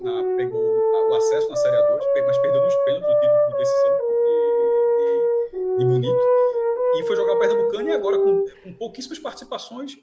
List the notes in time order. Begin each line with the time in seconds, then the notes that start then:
0.00 F#4
0.50 A4
1.52 D5
1.99 C#5
3.01 D5
3.51 C#5
3.99 A#4
5.52 F#4
6.02 B4
6.52 A#4
6.75 B4
7.00 A#4
7.75 G#4
8.00 G4